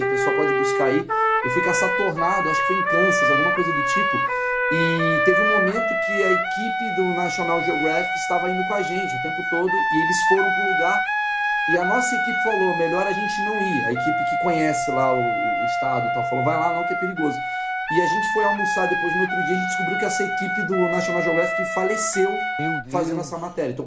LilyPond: \new Staff \with { instrumentName = "trumpet" } { \time 4/4 \tempo 4 = 84 g'4. a'8 b'4 cis''4 | d''4 cis''4 b'4 d''4 | e''4 fis''2.~ | fis''4. a''4 fis''4 gis''8~ |
gis''8 fis''4 gis''2 f''8~ | f''1 | fis''4 a''4 gis''4 fis''4~ | fis''4 e''2 fis''4 | }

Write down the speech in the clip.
a pessoa pode buscar aí. Eu fui caçar tornado, acho que foi em Kansas, alguma coisa do tipo. E teve um momento que a equipe do National Geographic estava indo com a gente o tempo todo e eles foram pro lugar e a nossa equipe falou, melhor a gente não ir. A equipe que conhece lá o, o estado tal, falou, vai lá não que é perigoso. E a gente foi almoçar depois no outro dia, a gente descobriu que essa equipe do National Geographic faleceu fazendo essa matéria. Então